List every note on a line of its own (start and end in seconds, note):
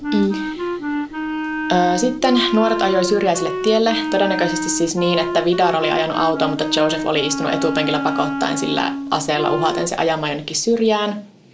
0.00 0.27 D4
0.27 0.55 D#4
0.56 0.79 F4
0.79 1.06 D4
1.10 2.20 D#4
2.20 3.30 F4
3.31 3.83 F#4
3.83 4.93 D#4
4.93 5.48 F4
5.48 5.76 F#4
5.77 6.05 F4
6.08 6.32 D#4
6.32 6.55 C#4
6.55 7.10 D#4
7.13 9.33 C#4
9.34 9.89 F4